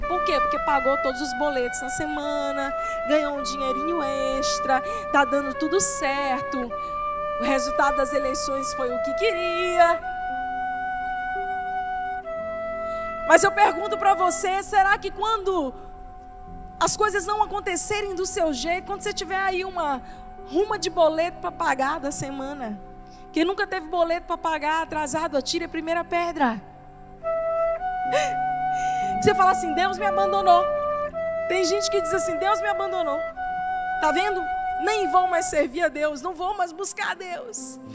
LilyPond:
\new Staff \with { instrumentName = "flute" } { \time 4/4 \tempo 4 = 54 d''8 e''8 fis''4 e''4 d''4~ | d''4 cis''4 d''2 | e''4 fis''2 e''4~ | e''4 fis''2.~ |
fis''1~ | fis''1~ | fis''8 e''8 fis''2 d''4 | e''2 fis''2 | }